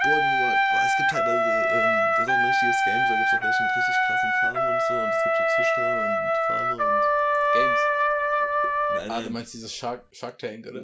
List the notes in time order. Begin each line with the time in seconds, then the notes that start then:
0.00 G5
1.14 E5
2.27 G5
3.41 F#5
4.54 E5
6.78 D5